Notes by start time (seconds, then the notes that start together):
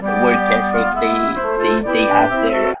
0.00 G3 B3 G4 D5
0.72 F4
0.91 G#3 E4 E5
1.35 A3 C5
1.42 A3
1.57 F4 A4
1.82 B3 E4 G4 D5
2.07 D4
2.28 C4 E4 E5
2.51 F#4 A4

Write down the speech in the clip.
the work ethic they they they have there.